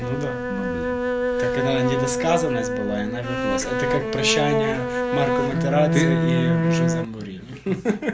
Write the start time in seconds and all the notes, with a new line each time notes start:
0.00 B3
3.23 C4
3.64 B3
4.00 A3
4.75 B3
5.52 E3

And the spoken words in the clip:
Ну да. Ну, блин. Так она недосказанность была, и она вернулась. Это как прощание Марко Матераци Ты- и Жозе Мурини.